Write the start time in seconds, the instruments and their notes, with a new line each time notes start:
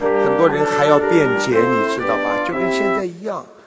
0.00 tuba G3, trombone A#3, horn D4, trumpet G4
0.50 tuba F#3, trombone D4, horn A4, trumpet A4
1.00 tuba G3, trumpet A#4
1.24 horn G4
1.49 tuba A3, trombone C4, horn F4, trumpet C5
1.75 horn E4
1.99 tuba B3, horn D4, trombone G4, trumpet D5
2.29 trombone F4
2.51 tuba C4, trombone E4, horn G4, trumpet E5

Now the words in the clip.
很多人还要辩解，你知道吧？就跟现在一样。